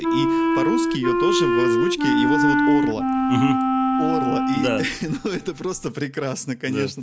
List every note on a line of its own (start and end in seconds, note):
0.00 0.97 E4
1.01 1.96 F4
1.96 2.93 D4
2.95 4.89 C4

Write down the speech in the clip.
И по-русски ее тоже в озвучке, его зовут Орла. Мгм. Орла. И Да. ну, это просто прекрасно, конечно.